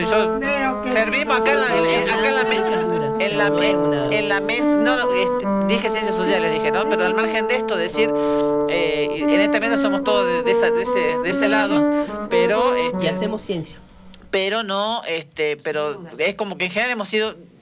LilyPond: \new Staff \with { instrumentName = "bassoon" } { \time 4/4 \tempo 4 = 144 a4 gis2 a4 | e4 a2. | d2. d'4 | b4 g4 a2~ |
a2. d4~ | d2 d'4 cis'4 | b4 ais4 b4 cis'4 | d'4 gis8 ais8 b4 fis4 | }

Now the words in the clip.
yo- Pero que servimos acá en la, sí, en- la, ciencia pura, en pero la, no es una- en la mesa, no, no, este, dije ciencias sociales, dije, ¿no? Pero al margen de esto, decir, eh, y en esta mesa somos todos de, de esa- de ese, de ese lado, pero... Este, y hacemos ciencia. pero no, este, pero es como que en general hemos sido,